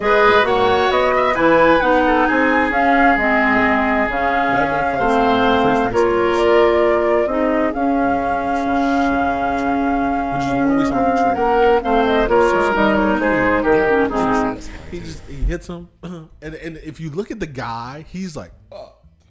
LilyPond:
<<
  \new Staff \with { instrumentName = "flute" } { \time 4/4 \tempo 4 = 132 dis''4 fis''4 dis''4 gis''4 | fis''4 gis''4 f''4 dis''4~ | dis''4 f''2.~ | f''4 cis''4 d''2 |
dis''4 f''2.~ | f''2.~ f''8 dis''8 | f''4 fis''4 f''8 dis''8 cis''4 | dis''8 cis''8 c''4 ais'4 gis'4 | }
  \new Staff \with { instrumentName = "oboe" } { \time 4/4 b'4 cis''4. e''8 b'4~ | b'8 a'8 gis'2.~ | gis'2. c''4~ | c''4 ais'2. |
gis'1~ | gis'1~ | gis'4 ais'4 c''4 ais'4~ | ais'4 gis'4 g'4 dis'4 | }
  \new Staff \with { instrumentName = "clarinet" } { \time 4/4 gis'4 fis'2 e'4 | dis'2 cis'4 c'4~ | c'4 cis'2 c'4~ | c'4 f'2. |
dis'4 cis'2.~ | cis'1~ | cis'2 c'4 f'4 | dis'2~ dis'8 cis'8 c'4 | }
  \new Staff \with { instrumentName = "bassoon" } { \time 4/4 gis4 ais4 b4 e4 | b4 c'4 cis'4 gis4~ | gis4 cis4 cis'4 a4~ | a4 ais2. |
c'4 cis'2 cis4~ | cis2. cis'4 | c'4 ais4 a4 ais8 gis8 | g4 gis4 dis4 gis,4 | }
>>